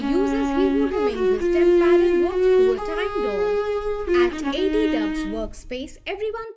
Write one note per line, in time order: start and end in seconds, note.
0.00 0.90 C#4
0.91 1.13 G#4
1.15 1.37 F#4
1.40 2.30 F4
2.30 2.75 F#4
2.77 4.07 G#4
4.07 4.30 F4
4.31 4.43 D#4
4.43 4.54 C#4
4.54 5.45 D#4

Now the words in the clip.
uses He Who Remains as tempad and walks through a time door. At AD Doug's workspace, everyone